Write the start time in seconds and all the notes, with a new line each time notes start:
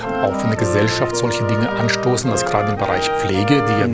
0.00 A3 C4 C5 F5
0.28 G3 A#4 D#5
0.55 F3 F4 A4 D5
0.85 D#5
1.09 A#3 A#4 D5
1.38 G#3
1.65 G3 G4 D#5
2.22 F3 G#4 C5 F5
2.48 D5
2.76 D#3 A#4 D#5 G5
3.31 A#3 D5 F5
3.60 G#4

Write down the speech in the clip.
auch von der Gesellschaft solche Dinge anstoßen, dass gerade im Bereich Pflege, die ja mhm.